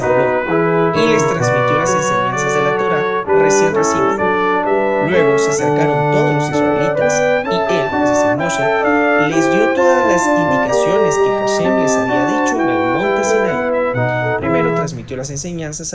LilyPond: <<
  \new Staff \with { instrumentName = "trumpet" } { \time 4/4 \tempo 4 = 129 b'2 cis''4 d''4 | cis''4 d''4 cis''4 b'4 | a'4 d''4 e''2 | fis''2. g''4 |
a''2 g''4 f''4 | g''4 a''2 ais''4~ | ais''4 a''2 g''4~ | g''4 fis''8 e''8 fis''4 e''4 | }
  \new Staff \with { instrumentName = "horn" } { \time 4/4 fis'4 gis'4 ais'4 b'4~ | b'4 a'2 g'4 | e'4 a'4 b'4 a'4~ | a'2 d''2 |
e''4 d''4 e''4 d''4 | c''2 d''2 | dis''2 d''8 c''8 b'4~ | b'2~ b'8 a'8 gis'4 | }
  \new Staff \with { instrumentName = "trombone" } { \time 4/4 dis'4 e'2 fis'4~ | fis'2. d'4 | cis'4 d'2 cis'4 | d'2 a'4 b'4 |
a'8 g'8 fis'4 e'8 a'4. | g'4 f'2 g'4~ | g'2 fis'2 | e'2 dis'4 e'4 | }
  \new Staff \with { instrumentName = "tuba" } { \time 4/4 b4 e4 dis8 cis8 b,4 | fis2. g4 | a8 g8 fis4 g4 a4 | d2 d'8 cis'8 b4 |
cis'4 d'4 cis'4 d'4 | e'4 f'8 e'8 d'8 c'8 ais8 a8 | g4 c'4 d'4 e'4 | g8 a8 b4 b,4 e4 | }
>>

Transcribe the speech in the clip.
habló y les transmitió las enseñanzas de la Torah recién recibida. Luego se acercaron todos los israelitas y él, es decir, Moshe, les dio todas las indicaciones que Hashem les había dicho en el monte Sinaí. Primero transmitió las enseñanzas